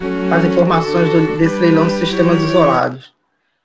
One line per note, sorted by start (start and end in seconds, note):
0.00 0.70 F#3
0.00 0.70 A3
0.00 0.67 C#4
0.00 0.69 F#4
0.67 1.40 D3
0.67 2.09 D4
0.67 1.38 F#4
0.67 1.41 A4
1.40 2.09 G3
1.40 2.80 G4
1.40 2.11 B4
2.09 2.44 F#3
2.09 2.80 E4
2.09 2.80 C#5
2.45 2.80 E3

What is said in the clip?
as informações do, desse leilão de sistemas isolados.